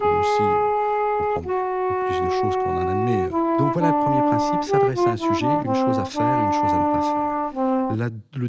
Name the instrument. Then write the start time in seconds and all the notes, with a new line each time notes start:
saxophone
0.00 G#4
1.43 F#4
3.28 E4
3.76 D4
4.67 G4
4.91 F4
5.17 E4
5.39 D4
5.62 C4
6.11 D4
7.52 C4